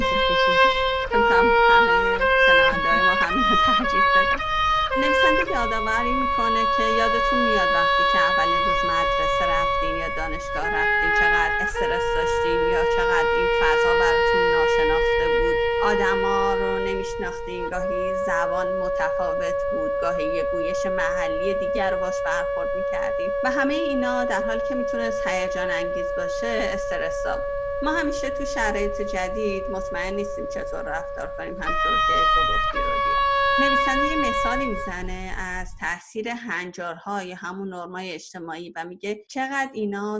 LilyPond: \new Staff \with { instrumentName = "oboe" } { \time 4/4 \tempo 4 = 55 c''4 ais'4 c''8 cis''8 dis''8 cis''8 | dis''8 c''8 cis''2.~ | cis''4.~ cis''16 gis'4 ais'4~ ais'16~ | ais'1~ |
ais'16 cis''2.~ cis''8.~ | cis''1~ | cis''1~ | cis''4 dis''4 cis''2 | }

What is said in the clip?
کشی. فکر کنم همه شنونده های ما همین رو ترجیح بدن. نویسنده یادآوری می‌کنه که یادتون میاد وقتی که اولین روز مدرسه رفتین یا دانشگاه رفتین چقدر استرس داشتین یا چقدر این فضا براتون ناشناخته بود؟ آدما رو نمیشناختین گاهی زبان متفاوت بود گاهی یه گویش محلی دیگر رو باش برخورد می‌کردین و همه اینا در حالی که می‌تونست هیجان انگیز باشه استرسا بود. ما همیشه تو شرایط جدید مطمئن نیستیم چطور رفتار کنیم همطور که تو گفتی رو دیا نویسنده یه مثالی می‌زنه از تاثیر هنجارها یا همون نرمای اجتماعی و میگه چقدر اینا